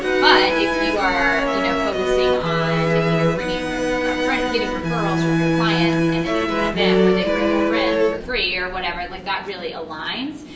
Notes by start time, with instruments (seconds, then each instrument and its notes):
0.00 cello D#4, viola F#4, violin B4 F#5
0.48 cello E4, viola E4, violin G#5
0.71 viola D#4
0.97 cello A#3, viola C#4, violin C#5 F#5
1.46 violin E5
1.91 cello B3, viola F#4, violin B4 D#5
2.41 cello E3, viola G#4, violin E5
3.37 cello B3, viola D#4, violin F#5
4.82 cello E3, viola E4, violin G#5
6.24 cello A3, violin C#5 E5
6.48 cello G#3, violin B4
6.74 cello F#3, viola F#4, violin A4 D5
7.23 cello G#3, viola E4, violin B4
7.71 cello A3, violin C#5
7.92 violin A4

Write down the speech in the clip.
But if you are, you know, focusing on, you know, bringing a friend, getting referrals from your clients, and then you do an event where they bring their friends for free or whatever, like that really aligns.